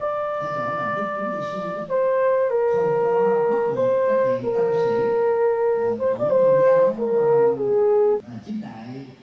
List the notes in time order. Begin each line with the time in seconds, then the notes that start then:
0.00 D5
1.89 C5
2.50 A#4
3.76 C5
4.43 A#4
5.99 C5
6.19 D5
6.30 C5
6.98 A#4
7.56 G#4